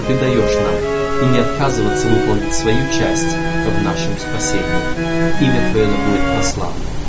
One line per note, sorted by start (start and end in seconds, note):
0.00 0.79 G#3
0.00 1.60 G#4
0.00 0.82 C5
0.00 0.80 D#5
0.80 1.59 C#4
0.80 1.60 C#5
0.80 1.61 E5
1.60 2.39 D#4
1.60 2.37 F#4
1.60 6.14 B4
1.60 2.41 F#5
2.37 4.15 E4
2.37 3.17 E4
2.37 4.18 G#5
3.17 4.16 E3
4.18 4.95 B3
4.18 4.95 D#4
4.18 4.96 F#5
4.95 5.34 E3
4.95 5.34 E4
4.95 5.75 G#5
5.34 5.74 F#3
5.34 5.74 D#4
5.74 6.13 G#3
5.74 6.51 C#4
5.74 6.51 F5
6.14 6.51 A#3
6.14 6.51 C#5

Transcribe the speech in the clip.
Ты даешь нам, и не отказываться выполнить свою часть в нашем спасении. Имя Твое да будет прославлено.